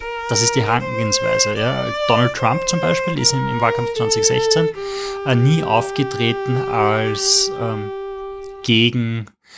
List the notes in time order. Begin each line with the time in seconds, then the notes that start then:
0.00 A#4
0.79 C5
1.55 D5
2.37 C5
3.17 A#4
3.95 A4
4.74 G4